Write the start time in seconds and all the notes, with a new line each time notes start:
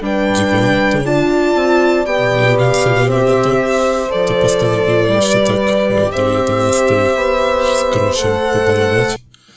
0.00 G3 D4 B4 G5
1.03 D4 F4 D5 A5
1.54 C4
2.05 B3 G4 G5
2.59 F5
3.05 C4 C5 E5
4.09 F3 A4 D5
5.07 G3 B4
5.13 G4
6.11 C4 C5 E5
7.15 B3
8.15 A3 A4 F#5